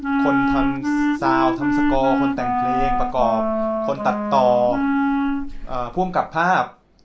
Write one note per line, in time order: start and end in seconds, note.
0.00 0.78 C#4
0.79 1.18 D4
1.19 1.57 E4
1.57 1.96 D4
1.99 2.34 C#4
2.34 3.12 B3
3.15 3.93 A3
3.93 4.68 G#3
4.68 5.46 C#4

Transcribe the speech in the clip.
คนทำ sound ทำสกอร์คนแต่งเพลงประกอบ คนตัดต่อเอ่อผู้กำกับภาพ